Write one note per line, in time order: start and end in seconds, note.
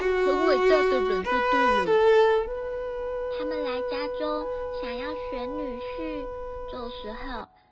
0.00 1.24 F#4
1.25 1.86 B4
1.86 2.46 A4
2.46 7.41 B4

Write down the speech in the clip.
很伟大的人就对了。他们来家中想要选女婿，这时候